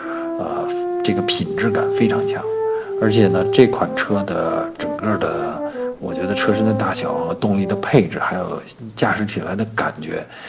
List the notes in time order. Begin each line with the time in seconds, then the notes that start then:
0.00 E4
0.46 F4
1.44 G4
2.40 A4
2.84 G4
3.81 C4
4.06 D4
4.27 E4
4.78 D4
4.99 E4
5.29 F4
5.53 D4
5.72 B3
6.00 C4
6.91 B3
7.42 G3